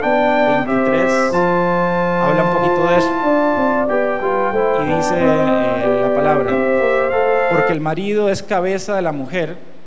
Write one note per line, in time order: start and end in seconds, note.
0.00 0.66 B3
0.00 0.65 D4
0.00 0.66 D5
0.00 0.66 G5
0.65 1.31 C4
0.65 1.29 G4
0.65 3.23 C5
0.65 1.31 E5
1.31 2.60 F3
1.31 3.87 F4
1.31 3.88 A5
2.60 2.92 F4
2.93 3.22 E4
3.22 3.54 D4
3.22 4.20 D5
3.56 3.88 C4
3.87 4.21 B3
3.87 4.20 G4
3.87 6.46 G5
4.21 4.51 G3
4.21 4.53 F4
4.21 4.52 B4
4.51 4.84 A3
4.51 4.86 E4
4.51 4.85 C5
4.86 5.18 B3
4.86 5.18 D4
4.86 5.19 D5
5.18 5.82 C4
5.18 5.79 D#5
5.79 6.47 B3
5.79 7.11 G4
5.79 6.44 D5
6.46 6.79 C4
6.46 7.75 C5
6.46 7.09 E5
6.79 7.11 A#3
7.09 7.75 A3
7.09 7.75 A4
7.09 7.74 F5